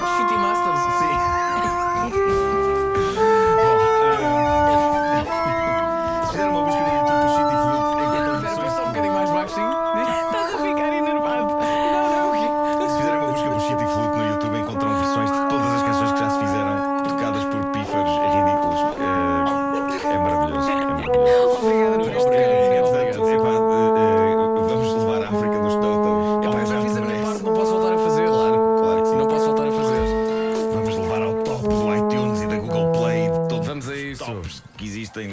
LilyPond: \new Staff \with { instrumentName = "trombone" } { \time 4/4 \tempo 4 = 57 f'2 g'4 a'4 | d'4 e'4 d'2 | e'8 d'8 e'4 d'2~ | d'2 cis'2~ |
cis'4 d'4 cis'4 d'8 cis'8 | b8 a8 b4 a2 | gis2 a2~ | a2 gis4 e4 | }